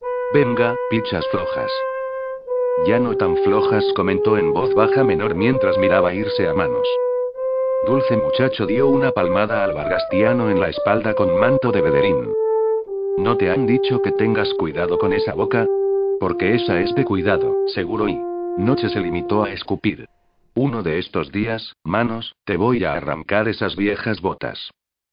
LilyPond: \new Staff \with { instrumentName = "horn" } { \time 4/4 \tempo 4 = 98 b'2 c''2 | b'4 g'4. gis'4 g'8~ | g'8 gis'16 ais'16 c''4 b'2 | c''2 b'4 c''8 d''8 |
e''8 c''8 b'8 d''8 c''4 b'4 | a'4 g'2. | a'4 g'4. f'4. | g'4 f'2. | }